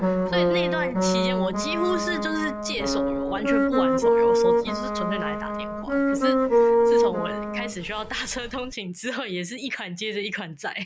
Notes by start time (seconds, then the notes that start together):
0.00 F#3
0.29 F3
0.94 F#3
1.52 G#3
2.77 C#3
3.42 C#4
3.70 C4
4.01 A#3
4.66 G#3
5.86 C#4
6.20 C4
6.49 A#3
7.11 G#3